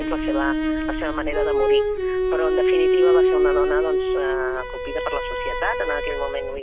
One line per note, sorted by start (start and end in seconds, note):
0.00 1.31 D#4
1.31 1.97 G#4
1.97 4.57 F#4
4.57 6.55 B4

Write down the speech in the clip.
és la seva, la seva manera de morir. Però en definitiva va ser una dona doncs, eh, colpida per la societat, en aquell moment vull